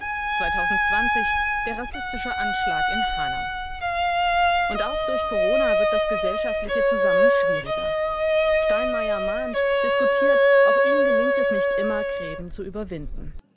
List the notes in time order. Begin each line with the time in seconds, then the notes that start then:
0.00 G#5
1.93 F#5
3.80 F5
4.75 D#5
6.68 C#5
7.65 D#5
9.54 C#5